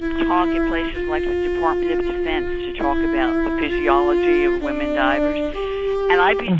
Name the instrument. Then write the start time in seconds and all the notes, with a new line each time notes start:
viola
0.00 E4
0.94 F4
2.78 E4
3.70 F4
4.60 D4
5.53 G4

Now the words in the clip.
talk at places like the Department of Defense to talk about the physiology of women divers. And I'd be Mhm.